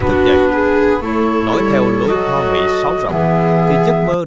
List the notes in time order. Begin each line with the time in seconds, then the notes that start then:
0.00 B3 D4 F#4 B4
0.52 G#4
1.00 A3 E4 A4 C#5
1.54 G3
2.06 F#3 F#4 D#5
3.07 E3 B3 G#4 E5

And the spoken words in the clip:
thức dậy. Nói theo lối hoa mỹ sáo rỗng thì giấc mơ